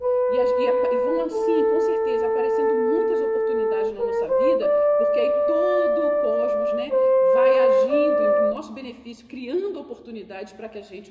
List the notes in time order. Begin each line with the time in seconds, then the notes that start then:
0.00 B4
1.31 A4
3.98 A#4
4.28 C5
4.61 D5
6.90 C5
7.89 D5